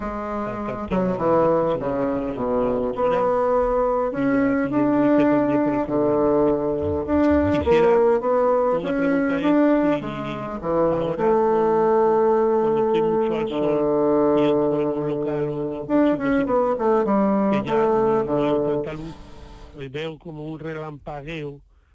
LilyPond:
\new Staff \with { instrumentName = "bassoon" } { \time 4/4 \tempo 4 = 102 gis4. fis8 e4 cis4 | b,4 b2 cis'4 | d'2 d2 | d'4 ais4 b4 cis'4 |
d'4 gis4 e4 a4~ | a2. d4~ | d2. d'8 cis'8 | b8 a8 g4 a4 d4 | }